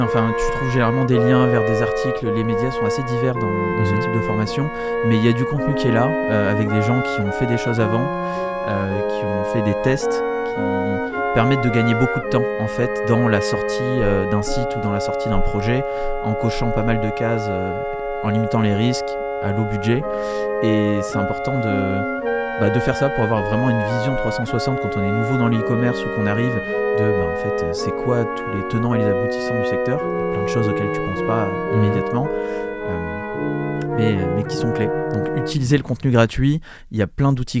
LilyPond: <<
  \new Staff \with { instrumentName = "trumpet" } { \time 4/4 \tempo 4 = 54 cis''4 dis''4 cis''4 c''4 | cis''4 dis''4 f''8 fis''8 gis''4~ | gis''4 fis''4 f''4 dis''4~ | dis''4 f''2.~ |
f''2 dis''4 f''4 | g''4 gis''8 fis''8 f''4 dis''4~ | dis''4 cis''4 dis''4 cis''4~ | cis''4 b'4. ais'16 gis'16 fis'4 | }
  \new Staff \with { instrumentName = "horn" } { \time 4/4 ais'4 c''4 ais'4 a'4 | ais'4 gis'2 cis''4 | c''4 ais'4 gis'8 ais'8 c''4~ | c''4 cis''2.~ |
cis''2 c''4 cis''4~ | cis''4 c''4 gis'4 ais'4 | gis'4. fis'4. gis'4 | dis'2 f'4 dis'4 | }
  \new Staff \with { instrumentName = "trombone" } { \time 4/4 f'4 fis'4 f'2~ | f'4 dis'4 cis'8 dis'8 f'4 | dis'4 cis'8 dis'8 f'8 g'8 gis'4~ | gis'1~ |
gis'1 | ais'4 dis'4 cis'2 | b4 cis'4 b2 | ais4. gis4 ais16 b16 ais4 | }
  \new Staff \with { instrumentName = "tuba" } { \time 4/4 ais4 a4 ais4 f4 | ais4 c'4 cis'4 f8 fis8 | gis4 ais8 c'8 cis'4 gis4~ | gis4 cis'2.~ |
cis'2 gis4 cis'8 c'8 | ais4 gis4 cis'4 g4 | gis4 ais4 b4 f8 dis8 | f8 g8 gis4 d4 dis4 | }
>>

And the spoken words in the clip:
Enfin, tu trouves généralement des liens vers des articles. Les médias sont assez divers dans, dans ce Mhm. type de formation. Mais il y a du contenu qui est là, avec des gens qui ont fait des choses avant, euh, qui ont fait des tests, qui permettent de gagner beaucoup de temps, en fait, dans la sortie euh, d'un site ou dans la sortie d'un projet, en cochant pas mal de cases, euh, en limitant les risques, à low budget. Et c'est important de, bah, de faire ça pour avoir vraiment une vision 360 quand on est nouveau dans l'e-commerce ou qu'on arrive de bah, en fait c'est quoi tous les tenants et les aboutissants du secteur il y a plein de choses auxquelles tu penses pas Mhm. immédiatement mais, mais qui sont clés donc utiliser le contenu gratuit il y a plein d'outils